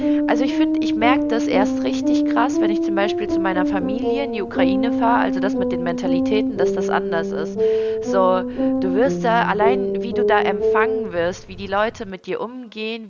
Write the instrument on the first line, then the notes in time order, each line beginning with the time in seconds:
tuba
0.00 D4
0.48 D#4
1.00 D4
1.52 C4
2.02 D4
2.53 E4
3.01 F4
3.28 E4
3.53 D4
3.80 C4
4.02 A#3
4.55 C4
5.53 B3
6.04 C4
6.56 G3
7.55 A3
8.04 B3
8.56 C4
9.04 F3
9.59 G3
10.11 G#3
10.59 A3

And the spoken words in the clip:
also ich finde, ich merke das erst richtig krass, wenn ich zum Beispiel zu meiner Familie in die Ukraine fahre, also das mit den Mentalitäten, dass das anders ist. So, du wirst da, allein wie du da empfangen wirst, wie die Leute mit dir umgehen,